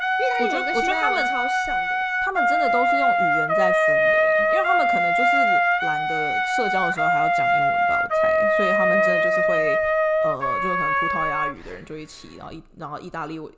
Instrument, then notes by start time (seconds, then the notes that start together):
trumpet
0.00 F#5
2.34 F5
3.48 D#5
4.64 F5
5.79 F#5
6.97 F5
8.10 D#5
10.40 C#5